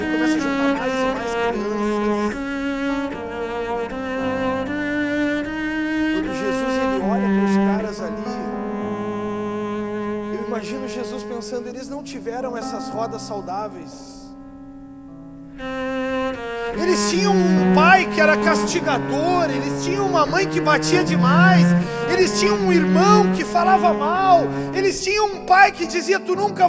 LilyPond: \new Staff \with { instrumentName = "cello" } { \time 4/4 \tempo 4 = 77 dis'8 cis'8 c'8 ais8 gis4 cis'4 | ais4 c'4 d'4 dis'4 | c'4 g4 gis2~ | gis2. cis'4~ |
cis'1 | c'4 ais8 gis8 fis4 gis4 | cis2 dis4 f4 | ais8 gis8 fis4 gis4 cis4 | }